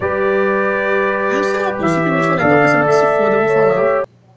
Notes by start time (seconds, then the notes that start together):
0.00 G3 G4 B4 D5
1.79 E3 E5
2.09 C#5
2.38 D3 A4 D5 F5
2.85 A3 E5
3.46 C#5
3.76 G4